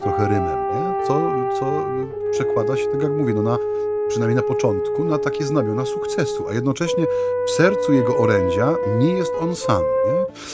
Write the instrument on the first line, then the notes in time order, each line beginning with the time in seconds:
horn
0.00 G4
2.10 G#4
6.83 B4
9.60 C5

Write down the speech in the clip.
trochę rymem, nie? Co, co przekłada się, tak jak mówię, no na, przynajmniej na początku, na takie znamiona sukcesu, a jednocześnie w sercu jego orędzia nie jest on sam, nie?